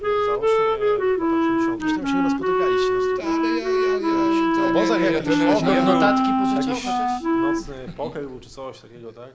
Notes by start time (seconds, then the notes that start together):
0.00 G#4
0.38 A4
0.78 G#4
0.98 F#4
1.17 E4
1.77 D#4
2.00 C#4
2.39 F#4
3.21 E4
3.61 F#4
4.00 E4
5.21 D4
5.58 C4
6.80 B3
7.20 E4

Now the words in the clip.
No, zaocznie w latach 80. Gdzieś tam się chyba spotykaliście na studiach. Tak, ale ja, ja, ja, Jakiś- to na obozach nie, nie, ja nie był. notatki pożyczał Jakiś- chociaż? Nocny poker był czy coś takiego, tak?